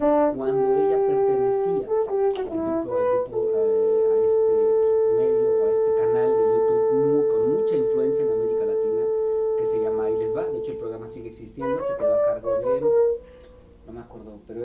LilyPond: \new Staff \with { instrumentName = "horn" } { \time 4/4 \tempo 4 = 145 d'4 g'2.~ | g'8 a'8 g'8. fis'16 e'4 b'4 | a'1~ | a'1~ |
a'1~ | a'1~ | a'1 | b'8 cis''8 d''4 cis''8 b'8 ais'4 | }